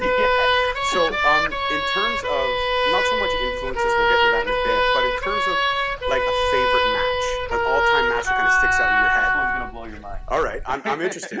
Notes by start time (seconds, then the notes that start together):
0.00 B4
0.74 C#5
1.11 D5
1.50 C#5
2.23 B4
3.75 A#4
4.45 B4
5.21 C#5
6.01 B4
7.49 A#4
8.24 F#4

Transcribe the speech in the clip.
right? yes. So, um, in terms of not so much influences, we'll get into that in a bit, Yes. but in terms of like a favorite match, an all-time match that kind of sticks out in your head. This one's gonna blow your mind. All right, I'm, I'm interested.